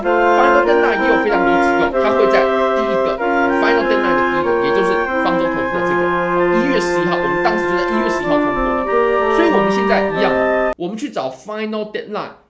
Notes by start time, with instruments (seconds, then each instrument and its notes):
0.00 bassoon A3, clarinet F4 F5, flute C5
0.63 bassoon A#3, flute A#4, clarinet G5
0.93 bassoon C4, clarinet E4
1.27 bassoon C#4, clarinet F4 F5
1.90 bassoon C4, clarinet G4 E5, flute C5
3.17 bassoon C#4, clarinet F4 F5, flute A#4
3.49 clarinet G5
3.79 bassoon C4, flute C5, clarinet G#5
4.42 bassoon A#3, flute C#5, clarinet G5
5.05 bassoon C4, clarinet E4, flute C5
5.42 clarinet G#5
5.71 bassoon F3, clarinet F4
6.37 clarinet A5
7.62 bassoon F4
7.90 bassoon E4
8.22 bassoon D4, flute D5
8.53 bassoon C4
8.84 bassoon A#3, clarinet G4 A#5
9.19 bassoon A3
9.49 bassoon G3
10.10 bassoon C4, flute D#5, clarinet A5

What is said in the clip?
final deadline 也有非常多机构，它会在第一个哦 final deadline 的第一个，也就是方舟投资的这个啊一月十一号，我们当时就在一月十一号通过的，所以我们现在一样啊，我们去找 final deadline